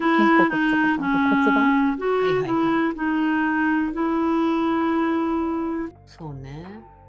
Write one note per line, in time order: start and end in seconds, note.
0.00 0.49 E4
0.49 0.98 D#4
0.98 1.97 C#4
1.97 2.44 F#4
2.44 2.93 E4
2.94 3.92 D#4
3.92 5.89 E4